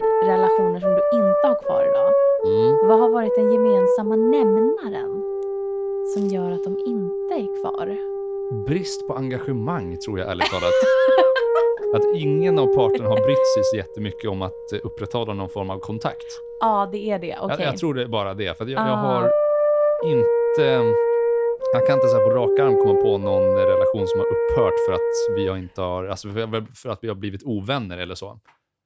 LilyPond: \new Staff \with { instrumentName = "horn" } { \time 4/4 \tempo 4 = 75 a'4 d''4 cis''4 a'4 | b'4 a'4 g'2~ | g'1~ | g'4~ g'16 c''4 ais'8 gis'8 g'8.~ |
g'16 c''4 ais'2~ ais'8.~ | ais'1 | d''4 ais'2 c''4 | g'4 c''4 ais'2 | }